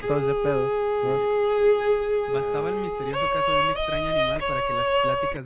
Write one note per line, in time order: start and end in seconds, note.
0.00 3.12 G#4
3.12 3.75 C#5
3.75 4.38 D#5
4.40 5.34 C#5